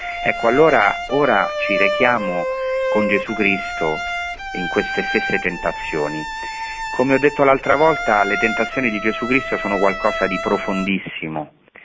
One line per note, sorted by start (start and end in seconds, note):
0.00 1.09 F5
1.09 2.16 D5
2.16 3.25 C5
3.27 4.36 F5
4.38 5.47 G5
5.49 7.63 A5
7.63 8.71 F5
8.71 10.89 E5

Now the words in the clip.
Ecco, allora ora ci rechiamo con Gesù Cristo in queste stesse tentazioni. Come ho detto l'altra volta, le tentazioni di Gesù Cristo sono qualcosa di profondissimo.